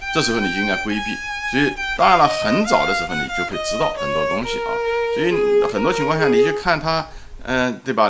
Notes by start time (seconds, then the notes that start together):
0.00 G5
0.89 G#5
1.76 G5
2.00 F5
2.22 D#5
2.65 F5
3.08 F#5
3.28 F5
3.52 D#5
3.96 C#5
4.43 A#4
5.29 G#4
5.74 A#4
6.18 G#4